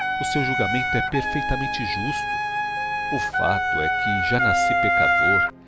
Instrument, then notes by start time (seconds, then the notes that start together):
trumpet
0.00 F#5
1.13 G#5
3.32 F#5
4.38 F5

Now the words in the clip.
O seu julgamento é perfeitamente justo. O fato é que já nasci pecador